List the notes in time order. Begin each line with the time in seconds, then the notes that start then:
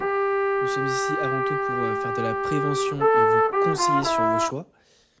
0.00 G4
3.00 A4
3.52 G4
3.77 F4
4.03 E4